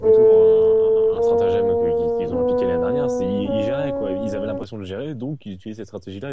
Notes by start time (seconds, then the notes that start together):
0.01 A3
1.15 A#3
2.31 B3
3.45 C#4